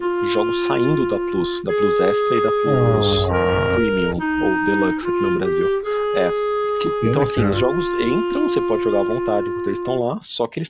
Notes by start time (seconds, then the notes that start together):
0.00 F4
1.65 G#4
3.30 A#4
4.17 D#4
5.01 F4
5.41 G4
5.82 G#4
7.52 F4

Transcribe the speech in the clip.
jogos saindo da Plus, da Plus Extra e da Plus Ah. Premium, ou Deluxe aqui no Brasil. que pena, Então, assim, cara. os jogos entram, você pode jogar à vontade enquanto eles estão lá, só que eles